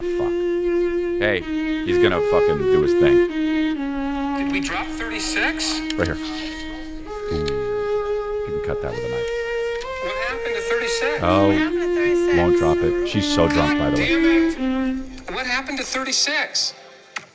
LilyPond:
\new Staff \with { instrumentName = "viola" } { \time 4/4 \tempo 4 = 128 f'2. dis'4 | f'8 gis'4 fis'8 f'4 dis'4 | cis'2 dis'2~ | dis'2. gis'4~ |
gis'2. ais'4~ | ais'4 c''4 ais'2 | dis'4 f'2. | d'2 e'4 c'4 | }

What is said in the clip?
fuck. Hey, he's gonna fucking do his thing Did we drop 36? right here. Ooh, you can cut that with a knife. What happened to 36? Oh, What happened to 36? won't drop it. She's so drunk, God by the way. damn it. What happened to 36?